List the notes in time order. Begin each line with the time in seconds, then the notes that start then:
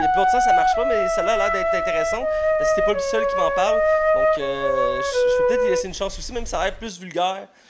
0.00 F#5
0.73 E5
2.19 D#5
2.93 C#5
3.64 D#5
4.39 C#5
5.12 B4